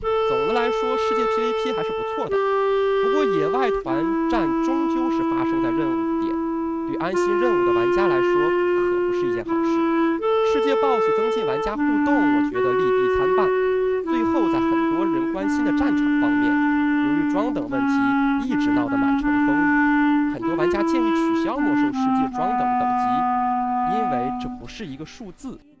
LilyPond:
\new Staff \with { instrumentName = "clarinet" } { \time 4/4 \tempo 4 = 78 a'2. g'4~ | g'4 e'2.~ | e'4~ e'16 f'2~ f'8.~ | f'16 e'4 a'2 d'8.~ |
d'16 fis'2 e'4.~ e'16 | d'2. cis'4 | d'8 cis'8 d'4. e'16 f'16 e'4 | d'8 c'8 b2. | }